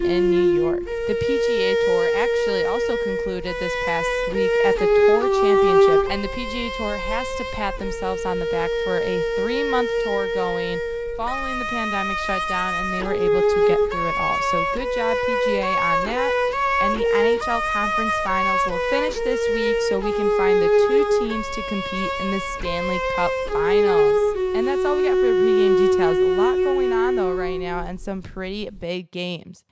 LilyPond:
\new Staff \with { instrumentName = "viola" } { \time 4/4 \tempo 4 = 69 f'4 ais'2. | b'4 ais'8 gis'8 g'4 c''4~ | c''4 ais'2.~ | ais'4 dis''2 gis'4 |
cis''4 b'4 cis''8 b'8 cis''8 ais'8 | dis''4 cis''8 b'8 ais'4 gis'4~ | gis'8 cis''4. c''4 gis'4 | fis'1 | }